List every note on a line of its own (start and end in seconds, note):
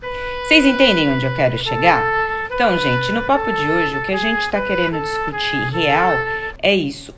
0.02 1.63 B4
1.65 2.50 A4
2.50 3.30 B4
3.33 4.12 A4
4.12 4.52 G#4
4.54 4.92 B4
4.92 5.32 A4
5.32 5.72 G#4
5.72 6.53 A4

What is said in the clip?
Vocês entendem onde eu quero chegar? Então, gente, no papo de hoje, o que a gente está querendo discutir real é isso.